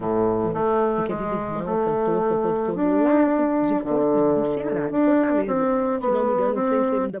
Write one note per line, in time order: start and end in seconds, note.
0.00 0.54 A2
0.54 1.08 A3
1.08 1.62 G#3
1.65 2.74 A3
2.74 3.84 D4
3.84 4.90 D3
4.90 5.45 D4
5.47 6.00 C4
6.00 6.54 B3
6.54 7.09 C4